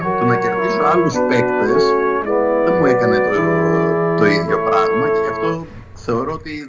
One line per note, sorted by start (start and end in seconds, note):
0.00 1.12 F#3
0.00 0.57 F#4
0.00 1.14 A#4
0.00 1.11 C#5
0.57 1.12 E4
1.12 1.68 B3
1.12 1.68 D4
1.12 2.22 F#4
1.12 1.67 B4
1.67 2.22 A3
1.67 2.25 C#4
1.67 2.22 C#5
2.22 2.78 G#3
2.22 3.34 B3
2.22 2.77 E4
2.22 4.47 D5
2.78 3.33 F#3
2.78 3.34 F#4
3.34 4.44 E3
3.34 5.56 E4
3.34 4.45 G#4
4.44 5.55 A3
4.44 5.58 A4
4.44 5.58 C#5